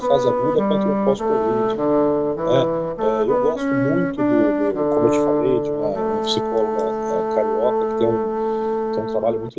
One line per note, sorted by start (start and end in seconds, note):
0.00 0.56 B3
0.56 1.16 G3
1.18 1.76 A3
1.76 2.35 D3
2.35 2.95 E3
2.96 3.26 A3
3.27 3.54 B3
3.54 4.13 C#4
4.16 4.73 D4
4.73 5.92 D3
5.93 9.49 A3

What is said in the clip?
fase aguda quanto no pós-Covid. Né? É, eu gosto muito do, do, como eu te falei, de uma, uma psicóloga é, carioca que tem um, tem um trabalho muito